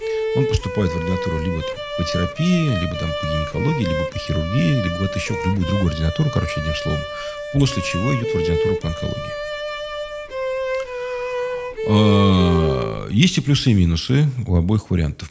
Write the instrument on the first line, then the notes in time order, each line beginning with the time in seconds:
violin
0.00 A4
0.60 B4
1.59 C5
1.75 D5
2.34 D#5
2.93 D5
3.52 A#4
3.81 C5
4.12 D5
5.26 A#4
5.60 C5
5.85 D5
7.65 C#5
8.22 A4
8.81 D5
10.30 C5
10.85 B4
11.76 A4
12.35 G4